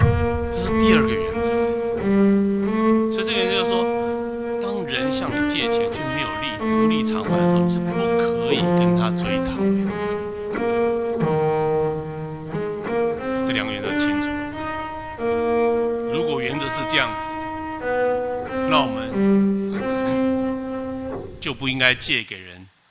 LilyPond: \new Staff \with { instrumentName = "double bass" } { \time 4/4 \tempo 4 = 91 ais4 a4 ais4 g4 | a4 ais2~ ais8 c'8 | d'8 ais8 dis'4 a4 f4 | ais4 f4 c'8 g8 gis4 |
ais4 dis2 gis8 ais8 | c'4 d'4 dis'4 ais4~ | ais4 dis'2 b4 | c'4 g4 c'2 | }